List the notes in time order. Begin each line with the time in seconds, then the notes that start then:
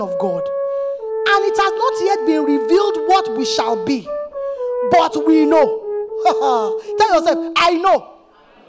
0.00 C#5
0.99 A4
4.04 D5
4.32 C#5
4.56 B4
5.09 A4
5.82 G#4
6.07 A4
6.84 G#4
7.08 E4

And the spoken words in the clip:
of God. And it has not yet been revealed what we shall be. But we know. Tell yourself, I know. I